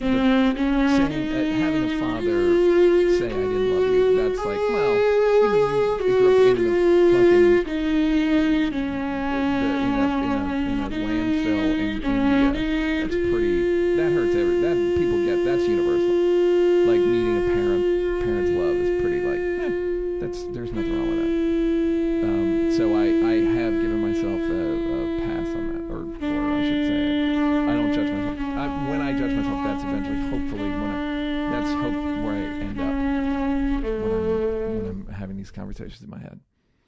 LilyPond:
\new Staff \with { instrumentName = "viola" } { \time 4/4 \tempo 4 = 55 c'8 cis'8 dis'4 f'4 fis'4 | gis'4. fis'8 f'4 dis'4 | cis'2 dis'4 cis'8 dis'8 | f'1~ |
f'2. e'4~ | e'1 | d'2 cis'2 | d'2 cis'4 a4 | }